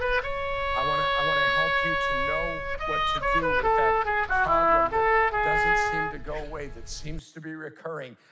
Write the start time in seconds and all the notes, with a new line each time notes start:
0.00 B4
0.23 C#5
2.79 D#5
3.21 C#5
3.42 B4
3.62 A4
4.05 G#4
4.29 F#4
4.46 E4
4.91 A4
5.32 G#4